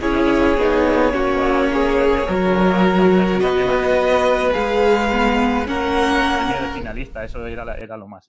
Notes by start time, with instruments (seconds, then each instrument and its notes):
0.00 cello C#4, viola E4, violin G#4 C#5
0.57 cello B3, viola D#4
1.11 cello A#3, viola C#4, violin F#4
1.73 violin G#4
2.28 cello F#3, viola F#4, violin A#4
3.39 cello B3, violin B4 D#5
4.51 cello G#3, viola G#4, violin F5
5.11 viola B3
5.66 cello A#3, viola C#4, violin A#4 F#5